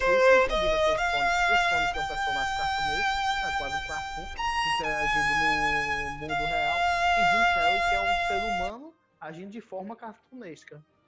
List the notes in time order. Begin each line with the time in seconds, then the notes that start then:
0.00 C5
0.49 D#5
0.97 F5
1.93 G5
4.37 A#5
4.83 G#5
6.28 F5